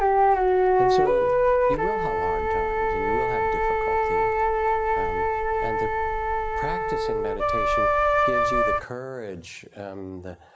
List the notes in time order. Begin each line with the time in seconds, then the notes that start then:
0.00 G4
0.35 F#4
1.05 B4
1.77 A4
7.39 D5